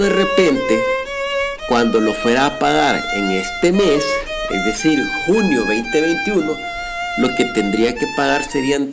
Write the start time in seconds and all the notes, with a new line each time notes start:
0.01 C#5
0.53 C5
1.05 C#5
1.58 D#5
2.63 F5
3.73 D#5
3.96 C#5
4.26 D#5
4.50 F5
4.78 G5
5.33 G#5
5.83 G5
6.39 F5
7.95 A5
8.50 A#5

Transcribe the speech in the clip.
de repente, cuando lo fuera a pagar en este mes, es decir, junio 2021, lo que tendría que pagar serían